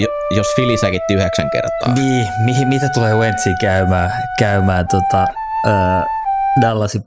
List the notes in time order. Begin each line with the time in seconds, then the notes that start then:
0.00 D5
0.93 E5
1.82 F#5
4.85 G5
5.34 A5
6.24 G5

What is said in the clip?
jos Philly säkitti yhdeksän kertaa, niin, mi, mitä tulee Wentsiin käymään, käymään tota, ää, Dallasin